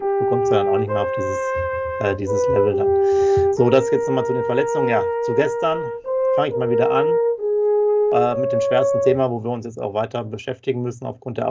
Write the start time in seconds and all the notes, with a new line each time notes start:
0.00 G4
0.87 C5
2.25 B4
2.70 G4
3.57 A#4
6.04 C5
6.50 A#4
7.38 G#4
8.28 C#5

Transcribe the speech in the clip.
du kommst ja dann auch nicht mehr auf dieses, äh, dieses Level dann. So, das jetzt nochmal zu den Verletzungen. Ja, zu gestern fange ich mal wieder an äh, mit dem schwersten Thema, wo wir uns jetzt auch weiter beschäftigen müssen aufgrund der